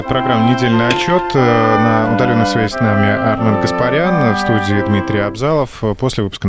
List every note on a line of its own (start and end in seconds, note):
0.00 0.68 C4
0.00 0.69 E4
0.00 1.33 C5
0.00 0.71 G5
0.68 1.35 F4
0.68 1.36 F4
0.68 1.36 A5
1.34 2.02 B3
1.34 2.69 D4
1.34 2.01 D5
1.34 2.02 G5
2.02 2.69 G3
2.02 2.71 B4
2.02 2.69 F5
2.69 3.36 C4
2.69 4.03 C4
2.69 3.37 G4
2.69 3.37 E5
3.37 4.02 F3
3.37 4.02 A4
3.37 4.67 D5
4.02 4.68 G3
4.02 4.70 B3
4.02 5.35 G4
4.67 5.36 C3
4.67 5.37 E4
4.67 5.34 C5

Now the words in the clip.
это программа «Недельный отчет». Э, на удаленной связи с нами Армен Гаспарян, в студии Дмитрий Абзалов. После выпуска